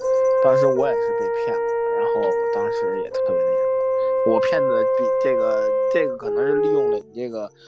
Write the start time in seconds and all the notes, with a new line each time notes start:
0.00 C5
0.75 A#4
3.11 C5
6.22 G#4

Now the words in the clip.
当时我也是被骗过，然后当时也特别那什么。我骗的比这个这个可能是利用了你这个